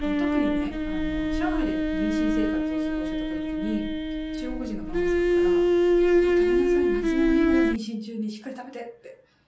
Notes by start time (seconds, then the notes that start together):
0.00 D4
0.70 D#4
4.93 F4
7.03 E4